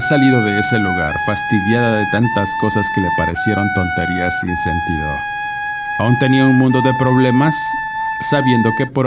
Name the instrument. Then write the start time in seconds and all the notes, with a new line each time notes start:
trumpet
0.00 F#5
1.09 G#5
2.21 A5
3.34 F#5
4.46 G#5
6.69 A5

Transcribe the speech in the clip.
salido de ese lugar fastidiada de tantas cosas que le parecieron tonterías sin sentido. Aún tenía un mundo de problemas, sabiendo que por